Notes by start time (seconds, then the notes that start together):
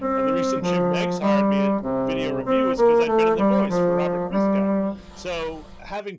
0.00 C4
0.61 F3
1.20 G3
1.81 C3
2.45 C4
2.76 A#3
3.06 A3
3.37 G3
3.68 F3
4.31 G3